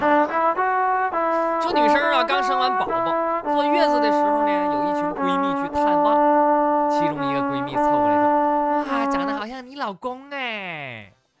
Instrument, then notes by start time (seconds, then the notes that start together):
trombone
0.00 D4
0.29 E4
0.56 F#4
1.12 E4
1.72 D4
2.01 E4
2.29 F#4
2.88 E4
3.44 D4
5.16 C#4
5.71 D4
7.15 C#4
7.74 D4
8.86 C#4